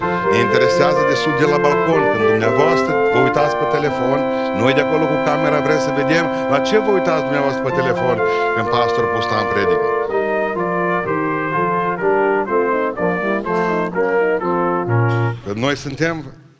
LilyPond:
<<
  \new Staff \with { instrumentName = "trumpet" } { \time 4/4 \tempo 4 = 125 c''2 d''4 c''4 | d''4 e''4 f''4 g''4~ | g''1~ | g''1 |
a''8 g''8 f''4 d''2~ | d''4 dis''4 d''4 c''4~ | c''4 ais'4 c''4 d''4 | c''4 ais'4 a'4 ais'4 | }
  \new Staff \with { instrumentName = "horn" } { \time 4/4 a'8 ais'8 c''4. ais'8 a'4 | ais'8 a'8 g'4 a'4 d''4 | c''1~ | c''1~ |
c''2 ais'2~ | ais'1 | a'4 g'4 f'8 dis'8 d'8 e'8 | f'8 dis'8 cis'8 dis'8 f'2 | }
  \new Staff \with { instrumentName = "trombone" } { \time 4/4 f'2.~ f'8 e'8 | d'8 g'8 c'4. f'4. | e'1~ | e'1 |
f'8 e'8 f'2.~ | f'4 dis'4 f'4 g'4 | f'4 d'4 c'4 f8 g8 | a4 ais4 c'4 cis'4 | }
  \new Staff \with { instrumentName = "tuba" } { \time 4/4 f8 g8 a8 f8 ais4 f4 | g8 a8 ais8 c'8 a8 d'8 ais4 | c'1~ | c'1 |
f4 a4 ais2 | a4 g4 f4 dis4 | f4 g4 a4 ais4 | f4 fis4 f4 ais,4 | }
>>